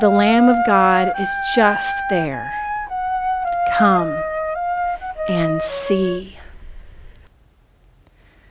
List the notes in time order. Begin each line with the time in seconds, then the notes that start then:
0.00 F5
1.13 G5
2.31 G#5
2.88 F#5
3.44 F5
3.98 D#5
4.54 F5
4.99 F#5
5.15 D#5
5.67 C#5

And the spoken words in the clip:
the Lamb of God is just there. Come and see.